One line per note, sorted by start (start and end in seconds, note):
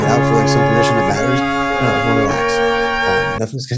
0.00 1.14 C#3
0.00 1.14 F4
0.00 1.13 G#4
0.00 1.13 C#5
1.14 1.71 C#4
1.14 2.27 G#4
1.14 3.38 C#5
1.14 2.27 F5
1.72 2.00 C4
2.00 2.28 C#4
2.28 3.38 A#3
2.28 3.38 A#4
2.28 3.38 G5